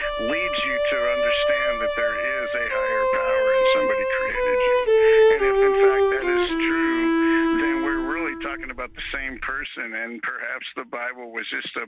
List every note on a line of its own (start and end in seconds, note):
0.00 2.69 D5
2.69 4.31 C5
4.33 4.86 B4
4.86 5.39 A4
5.39 6.20 G4
6.22 6.48 F4
6.48 8.64 E4